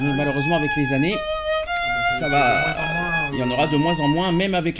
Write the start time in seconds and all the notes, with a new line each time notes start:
0.00 G#5
1.11 D#5
1.66 F5
2.20 F#5
2.76 G#5
3.32 A#5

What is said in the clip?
Mais Ah oui. malheureusement, avec les années, Ah bah, ça, va. de moins en moins, Il y en euh, aura de moins en moins, même avec